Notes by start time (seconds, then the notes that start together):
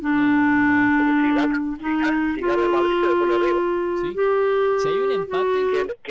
0.00 D4
1.79 D#4
2.39 F4
4.14 G4
5.27 F#4